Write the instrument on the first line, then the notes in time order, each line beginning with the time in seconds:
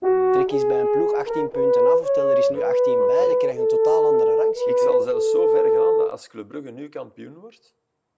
horn
0.02 F#4
0.48 G#4
1.26 A#4
1.53 B4
2.02 C#5
2.54 B4
3.55 A4
4.55 B4
5.11 A4